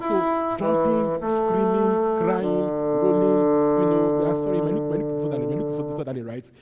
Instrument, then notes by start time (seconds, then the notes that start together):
bassoon
0.00 E4
0.59 E3
1.20 A3
2.40 D3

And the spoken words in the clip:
So jumping, screaming, crying, rolling, you know, we are sorry, my look, my look disorderly, my look disorderly, right?